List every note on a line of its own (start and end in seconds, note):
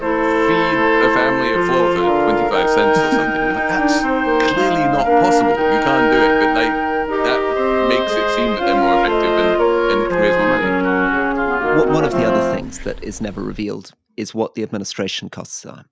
0.00 1.51 A3
0.00 1.53 E4
0.00 2.02 A4
0.00 2.00 C5
1.53 2.04 F3
1.53 2.49 F4
2.00 2.51 D3
2.00 4.03 A#4
2.00 2.51 F5
2.49 3.51 D#3
2.49 5.01 D#4
2.49 4.54 G5
3.53 3.78 D#4
3.78 4.01 D4
4.01 4.24 C4
4.01 5.03 C5
4.24 4.49 A#3
4.54 5.04 G#3
4.54 5.55 F5
5.03 5.55 A#3
5.03 5.53 D4
5.03 7.55 A#4
5.53 7.06 D#3
5.53 7.05 D#4
5.53 7.06 G5
7.06 7.56 D#4
7.06 8.05 G4
7.06 8.58 D#5
7.55 8.06 C4
7.55 8.81 C5
8.05 8.56 G#3
8.05 8.56 G#4
8.58 9.04 C#4
8.58 10.34 F4
8.58 9.08 F5
8.81 9.06 A#4
9.04 9.55 A3
9.04 9.58 C5
9.04 9.59 D#5
9.57 10.08 A#3
9.57 10.08 A#4
9.57 10.09 C#5
10.09 10.59 F3
10.09 10.83 G#4
10.09 10.57 C5
10.35 10.60 D#4
10.57 11.11 F#3
10.57 11.45 C#4
10.57 11.08 A#4
10.83 11.34 F#4
11.11 11.61 C#3
11.11 11.59 G#4
11.36 11.86 F4
11.45 11.58 B3
11.58 12.11 D#3
11.58 11.83 A#3
11.58 12.08 F#4
11.83 11.96 C4
11.83 11.96 D#4
11.96 12.08 A#3
11.96 12.09 C#4
12.08 12.62 F3
12.08 12.59 A3
12.08 12.61 C4
12.08 12.58 F4